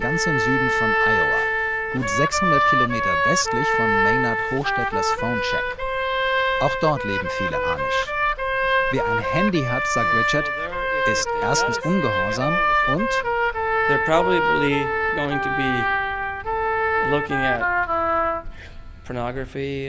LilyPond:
\new Staff \with { instrumentName = "oboe" } { \time 4/4 \tempo 4 = 104 a'2.~ a'8 cis''8 | d''4 cis''4 a'2 | g'8 a'8 b'4 c''2 | b'8 c''8 b'8 c''8 d''8 c''4 ais'8 |
c''8 d''2 c''4 ais'8~ | ais'8 c''4 d''4 c''8 ais'8 a'8~ | a'8 ais'4 a'4 g'4.~ | g'8 a'4. g'8 f'8 e'4 | }